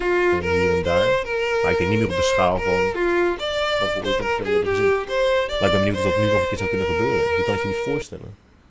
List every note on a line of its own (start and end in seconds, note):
0.00 0.41 F4
0.41 0.83 A#4
0.84 1.24 C5
1.24 2.08 A#4
2.08 2.51 C5
2.57 2.94 A#4
2.94 3.37 F4
3.39 4.02 D5
4.04 4.20 C5
4.20 4.41 A#4
4.44 4.64 G#4
4.64 5.07 G4
5.08 5.49 C5
5.49 5.91 D5
5.94 6.56 C5
6.56 8.02 A#4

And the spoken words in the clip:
eh, hier en daar. Maar ik denk niet meer op de schaal van wat we ooit in het verleden hebben gezien. Maar ik ben